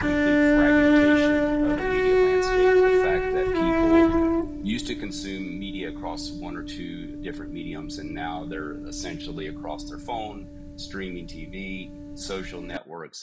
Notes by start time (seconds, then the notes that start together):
0.01 D4
1.78 F#4
3.53 E4
4.40 D4